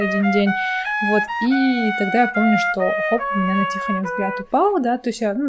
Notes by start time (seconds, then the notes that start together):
0.00 D#5
0.22 F5
0.45 F#5
0.84 G#5
1.27 A#5
1.50 F#5
2.34 F5
2.78 D#5
3.19 C#5
4.03 B4